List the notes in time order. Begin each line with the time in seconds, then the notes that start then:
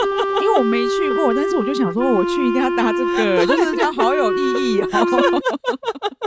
0.00 G4
1.97 F4
3.95 F#4
4.90 F4